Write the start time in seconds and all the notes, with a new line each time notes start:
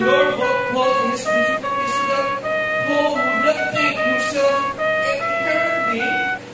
0.00 F#4
0.40 B4
0.81 C#5
1.25 D#5
1.62 C#5
2.42 D#5
3.14 E5
3.55 F#5
3.74 E5
3.95 D#5
4.36 C#5
4.77 D#5
5.19 E5
5.98 F#5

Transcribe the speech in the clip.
Lord brought Paul in his difficulties so that Paul would not think himself inherently